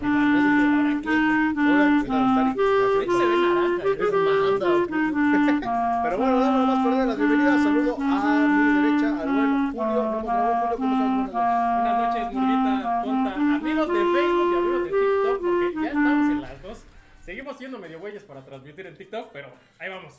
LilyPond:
\new Staff \with { instrumentName = "clarinet" } { \time 4/4 \tempo 4 = 117 d'2 dis'4 d'4 | c'4 g'4 f'4. g'16 gis'16 | g'4 f'8 dis'8 d'4 ais4 | c'2 d'4. cis'8 |
d'2 cis'4 a4 | ais4 c'4 ais2 | c'4 ais8 c'8 d'8 dis'8 f'4~ | f'4 g'4 f'8. dis'16 d'4 | }